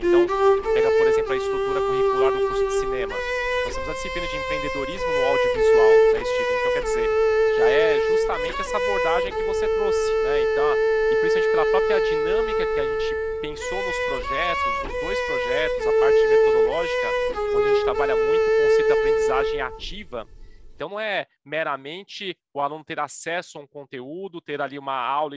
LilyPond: \new Staff \with { instrumentName = "viola" } { \time 4/4 \tempo 4 = 97 f'8 g'8 a'4 g'2~ | g'4 b'4 c''2 | b'4 a'4 b'4 a'4~ | a'4. b'16 cis''16 b'4 a'4~ |
a'1~ | a'2 b'4 cis''4 | b'4. a'4. b'4 | gis'4 a'2. | }